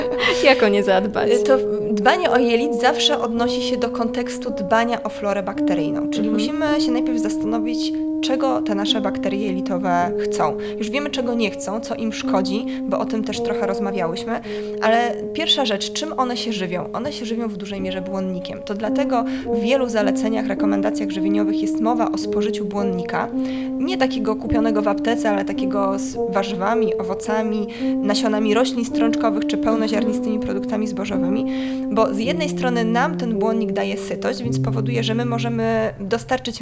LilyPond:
\new Staff \with { instrumentName = "tuba" } { \time 4/4 \tempo 4 = 54 b4 gis4 ais4 b4 | cis'4 d'4 dis'2 | c'4 gis4 cis'4 c'4 | ais4 gis2. |
cis'4 c'8 ais8 c'8 d'8 dis'4 | gis8 ais8 c'4 d'4 c'8 ais8 | a8 ais8 c'4 d'4 b4 | c'4 f4 g4 c4 | }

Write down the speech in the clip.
jak o nie zadbać? To dbanie o jelit zawsze odnosi się do kontekstu dbania o florę bakteryjną, czyli mhm. musimy się najpierw zastanowić, czego te nasze bakterie jelitowe chcą. Już wiemy, czego nie chcą, co im szkodzi, bo o tym też trochę rozmawiałyśmy, ale pierwsza rzecz, czym one się żywią? One się żywią w dużej mierze błonnikiem. To dlatego w wielu zaleceniach, rekomendacjach żywieniowych jest mowa o spożyciu błonnika, nie takiego kupionego w aptece, ale takiego z warzywami, owocami, nasionami roślin strączkowych czy pełnoziarnistymi mhm. produktami zbożowymi, bo z jednej strony nam ten błonnik daje sytość, więc powoduje, że my możemy dostarczyć